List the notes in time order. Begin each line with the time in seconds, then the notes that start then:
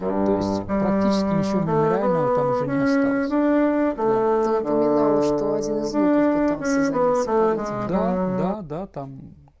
0.00 G2
0.67 G3
1.65 A3
2.00 B3
2.66 C#4
3.29 D4
3.96 A3
4.62 D3
5.91 D4
6.59 C#4
6.91 B3
7.25 A3
7.56 G#3
7.92 F#3